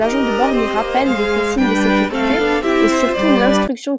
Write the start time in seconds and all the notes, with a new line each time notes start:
0.00 D#4 G4 A#4 D#5
0.27 D4
0.52 C4 C5
0.78 A#3
1.04 G#3 G#4 F5
1.57 G3 D4 B4 G5
2.10 A3 C4 A4 F5
2.37 B3 D4
2.61 C4 E4 G4 E5
2.89 C5
3.05 F4
3.13 G3 G4 D5
3.43 D4 B4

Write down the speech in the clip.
agents de bord nous rappellent les consignes de sécurité et surtout l'instruction